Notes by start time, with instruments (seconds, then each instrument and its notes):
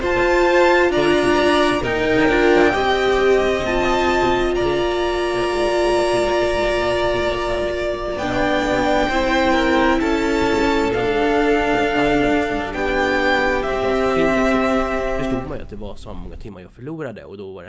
0.00 cello F4, viola F4, violin C5 A5
0.89 cello D4, violin D5 A#5
1.81 viola D#4, cello D#4, violin A#4 G5
2.28 cello D4, viola F4
2.72 cello C4, viola G4, violin D#5
3.65 viola F4, violin A5
4.54 cello A#3, violin D5 A#5
8.16 cello B3, viola D4, violin G5
9.07 cello C4, viola E4, violin C5
9.52 violin A#4
9.99 cello C#4, violin A4 A5
10.92 viola D4, cello D4, violin F5
12.72 cello B3, violin G4 G5
13.62 cello C4, viola C4, violin E5